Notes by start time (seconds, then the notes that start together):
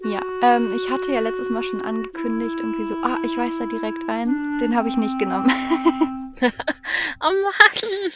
0.00 F#4
2.13 E4
4.23 D4
4.74 C4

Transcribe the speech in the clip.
ja, ähm, ich hatte ja letztes Mal schon angekündigt, irgendwie so, ah, ich weiß da direkt einen. Den habe ich nicht genommen. Oh Mann.